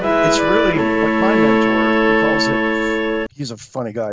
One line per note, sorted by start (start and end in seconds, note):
0.00 0.75 G#3
0.00 3.27 E4
0.00 0.73 B4
0.00 0.38 E5
0.38 0.75 D5
0.75 3.27 A3
0.75 3.27 A4
0.75 3.27 C#5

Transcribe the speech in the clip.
it's really like my mentor. He calls it. He's a funny guy.